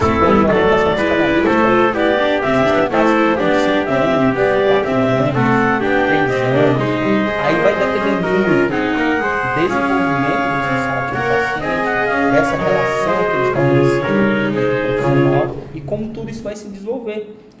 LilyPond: <<
  \new Staff \with { instrumentName = "clarinet" } { \time 4/4 \tempo 4 = 124 a'4 d''2 c''4 | d''4 e''4 c''4 d''4 | e''4 d''4 e''4 fis''4 | g''4 dis''2.~ |
dis''2 fis''2 | f''2. fis''4 | gis''8 fis''8 f''4 dis''2 | cis''2 c''4 cis''4 | }
  \new Staff \with { instrumentName = "trumpet" } { \time 4/4 e'4 a'4 b'4 a'4 | g'2 a'4 g'4~ | g'2. a'4 | g'2 c''2~ |
c''4 ais'4 gis'8 ais'8 c''4 | cis''1 | dis''4. cis''4. c''4 | gis'4 ais'4 gis'2 | }
  \new Staff \with { instrumentName = "viola" } { \time 4/4 c'8 b8 a4 e'4. f'8 | e'8 d'8 c'8 d'8 e'4 d'4 | c'4 g4 c'2 | d'4 c'8 d'8 dis'4 gis'4~ |
gis'4 fis'8 f'8 dis'4 gis'4~ | gis'2. ais'4 | gis'4. ais'16 b'16 ais'4 gis'8 fis'8 | f'4 dis'2 f'4 | }
  \new Staff \with { instrumentName = "double bass" } { \time 4/4 a8 g8 fis4 gis4 a4 | b4 c'8 b8 a4 b4 | c'4 b4 c'4 a4 | b4 c'8 ais8 gis8 g8 gis8 ais8 |
c'8 cis'8 dis'8 cis'8 c'8 ais8 gis4 | cis'2 c'4 ais4 | c'4 cis'4 fis4 gis4 | cis4 g4 gis4 cis4 | }
>>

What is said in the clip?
Se for de orientação psicanalítica, existem casos que vão 5 anos, 4 anos, 3 anos. Aí vai depender muito do desenvolvimento dos insights do paciente, dessa relação que ele estabeleceu entre o profissional e como tudo isso vai se desenvolver.